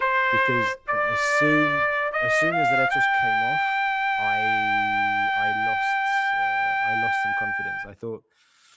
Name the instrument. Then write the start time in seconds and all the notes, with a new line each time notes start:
trumpet
0.00 C5
0.87 D5
2.12 D#5
2.51 F5
2.90 G5